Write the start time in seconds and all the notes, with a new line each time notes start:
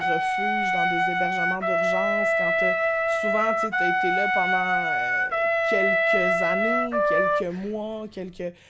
0.00 F#5
1.60 E5
3.71 F#5
5.30 E5
6.92 D5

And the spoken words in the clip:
refuges, dans des hébergements d'urgence, quand t'as... Souvent, tu sais, été là pendant euh, quelques années, quelques mois, quelques...